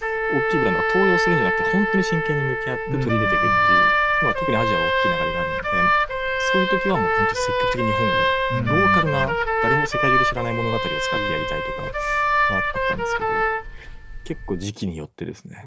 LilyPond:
\new Staff \with { instrumentName = "oboe" } { \time 4/4 \tempo 4 = 141 a'1~ | a'2.~ a'16 d''8.~ | d''2~ d''16 c''4.~ c''16~ | c''4~ c''16 d''4 c''4.~ c''16~ |
c''16 a'4 b'4 c''4.~ c''16~ | c''16 d''4 c''8 ais'8 a'4 d''8.~ | d''16 c''2.~ c''8. | d''2 c''8 ais'8 a'4 | }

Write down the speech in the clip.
大きいブランドが登用するんじゃなくて本当に真剣に向き合って取り入れていくっていう、まあ、特にアジアは大きい流れがあるんでそういう時はもう本当に積極的に日本をローカルな誰も世界中で知らない物語を使ってやりたいとかはあったんですけど結構時期によってですね。